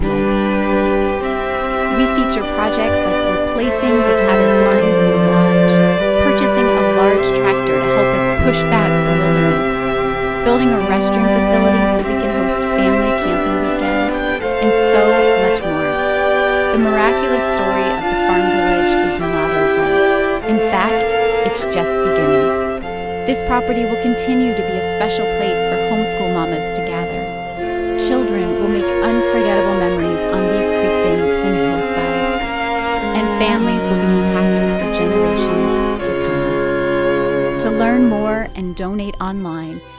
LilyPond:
<<
  \new Staff \with { instrumentName = "violin" } { \time 4/4 \tempo 4 = 50 b'4 e''4 d''4 e''4 | d''2 e''2~ | e''4 d''4 e''4. f''16 g''16 | f''4 g''4 a''2 |
g''4 f''4 e''4 f''4~ | f''1 | cis''4 dis''4 f''2 | dis''2 cis''2 | }
  \new Staff \with { instrumentName = "violin" } { \time 4/4 g'2. c''4~ | c''4 b'4 c''4 g'4~ | g'1 | c''4 d''4 e''4 f''4 |
e''8 d''8 c''2.~ | c''1 | ais'4 gis'2 ais'4~ | ais'4 gis'8 fis'8 f'2 | }
  \new Staff \with { instrumentName = "viola" } { \time 4/4 d'4 c'4 d'4 a'4~ | a'4 g'2 c'4~ | c'4 b4 c'4 d'4 | a'4 g'2 f'4 |
g'4 a'4 g'4 a'4~ | a'2. f'4~ | f'4 dis'4 cis'2~ | cis'4 c'4 gis2 | }
  \new Staff \with { instrumentName = "cello" } { \time 4/4 g4 c'4 b4 a8 g8 | f4 g4 c4 e4 | c4 g4 c'4 b4 | a4 b4 c'4 d'4 |
e'4 a8 ais8 c'4 f4~ | f2. a4 | ais4 c'4 cis'8 c'8 ais8 gis8 | fis4 gis4 cis2 | }
>>